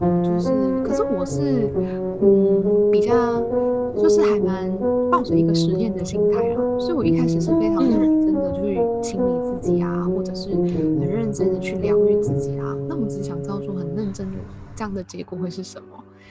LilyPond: \new Staff \with { instrumentName = "tuba" } { \time 4/4 \tempo 4 = 137 f4 c'4 cis'4 cis4 | fis4 g4 gis4 ais4 | b4 gis4 fis4 b4 | e4 fis4 gis8 ais8 b4 |
e4 e'4 dis'4 cis'4 | ais4 b4 f4 fis4 | f8 dis8 cis4 fis4 gis4 | cis1 | }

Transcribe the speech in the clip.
就是可是我是嗯比较就是还蛮抱着一个实验的心态啊，所以我一开始是非常认真的去清理自己啊，或者是很认真的去疗愈自己啊。那我只是想知道说很认真的这样的结果会是什么，